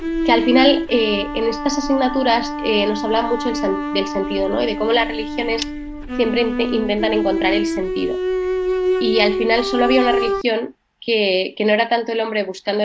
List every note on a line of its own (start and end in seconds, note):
0.00 0.87 E4
0.89 6.08 D4
6.08 6.94 B3
6.98 7.83 E4
7.83 9.56 F#4
9.56 10.42 G4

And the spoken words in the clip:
que al final eh, en estas asignaturas eh, nos habla mucho del sentido, ¿no? Y de cómo las religiones siempre intentan encontrar el sentido. Y al final solo había una religión que, que no era tanto el hombre buscando